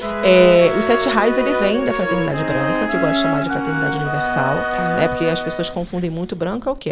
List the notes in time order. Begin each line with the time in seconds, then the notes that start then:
0.00 G#3 G#4 B4 E5
0.57 A#3 F#4 C#5
1.15 B3 B4 D#5
1.72 A#3 C#5
2.03 E4
2.30 C4 D#4 G#4 D#5
2.87 C#4 E5
3.46 A#3 F#4 F#5
4.02 B3 D#5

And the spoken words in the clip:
É, os sete raios ele vem da fraternidade branca, que eu gosto de chamar de fraternidade universal, Tá. né? Porque as pessoas confundem muito branco é o quê?